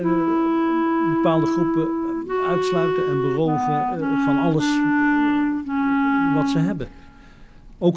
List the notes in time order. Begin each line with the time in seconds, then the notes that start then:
0.00 E4
2.26 F#4
3.43 B3
3.97 C#4
4.55 D4
5.63 C#4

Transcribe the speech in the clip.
Uh, bepaalde groepen uitsluiten en beroven van alles wat ze hebben. Ook